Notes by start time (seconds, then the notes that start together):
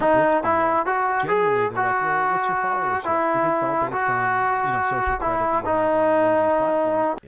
0.00 D#4
0.43 E4
0.86 F#4
1.28 G#4
1.76 F#4
3.04 E4
3.92 F#4
5.20 E4
5.65 D#4